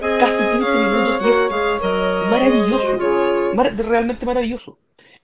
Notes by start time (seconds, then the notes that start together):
0.00 C4 G#4 D#5 G#5
0.59 C#4 C#5 F5
0.90 C4
1.19 A#3 F#4 F#5
1.49 G#3 G#4 F5
1.80 F#3 A#4 D#5
2.40 G#3 G#4
2.69 C5
2.82 F#4
2.96 C#3 F4 G#4 C#5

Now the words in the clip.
casi 15 minutos y es maravilloso, mar- realmente maravilloso.